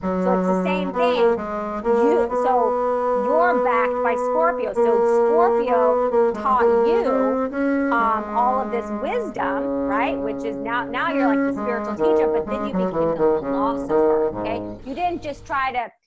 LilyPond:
\new Staff \with { instrumentName = "bassoon" } { \time 4/4 \tempo 4 = 130 fis2 b8 ais8 gis4 | ais4 b2.~ | b2~ b16 ais4.~ ais16~ | ais16 b4 ais8 gis8 ais4 c'8.~ |
c'16 cis'4 gis2~ gis8.~ | gis16 cis2.~ cis8. | cis'4 gis4 dis4 gis8 fis8 | e8 dis8 cis4 dis4 gis,4 | }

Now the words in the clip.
So it's the same thing. You so you're backed by Scorpio. So Scorpio taught you um, all of this wisdom, right? Which is now now you're like the spiritual teacher, but then you became the philosopher. Okay, you didn't just try to,